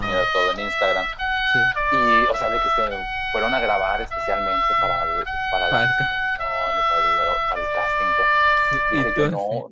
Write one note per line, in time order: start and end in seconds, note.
0.01 0.57 D#5
0.57 1.15 E5
1.18 1.75 F#5
1.75 2.32 D5
2.32 2.90 E5
2.90 4.06 F#5
4.10 5.25 E5
5.25 6.39 F#5
6.39 7.55 E5
7.55 9.29 D5